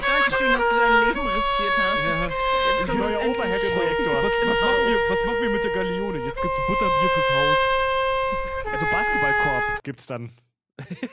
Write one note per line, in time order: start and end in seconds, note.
0.01 0.30 C#5
0.31 0.58 C5
0.58 1.14 A#4
1.14 2.29 C#5
2.29 2.86 C5
2.87 6.33 A#4
6.36 8.64 C5
8.64 9.80 G#4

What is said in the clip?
Dankeschön, dass du dein Leben riskiert hast. Ja. Jetzt können wir Neuer endlich Overhead-Projektor. Was, was, Genau. machen wir, was machen wir mit der Galeone? Jetzt gibt's Butterbier fürs Haus. so Basketballkorb gibt's dann.